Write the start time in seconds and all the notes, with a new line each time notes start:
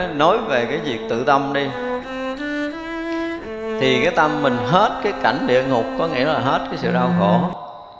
0.01 A3
1.68 B3
2.03 C4
2.38 D4
2.71 E4
3.44 A3
4.09 B3
4.78 C4
6.81 F3